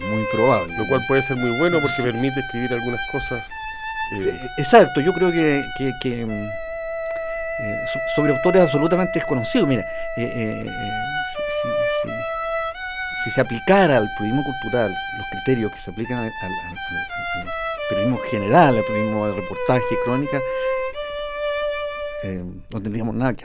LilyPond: \new Staff \with { instrumentName = "violin" } { \time 4/4 \tempo 4 = 86 c''4 g''4 f''4 g''4~ | g''4 a''4 fis''2~ | fis''4 e''2.~ | e''2.~ e''16 fis''8.~ |
fis''16 d''4 e''4 fis''4 g''8.~ | g''2. a''4 | g''8 f''8 e''8 d''8 c''2 | b'4 c''4 d''2 | }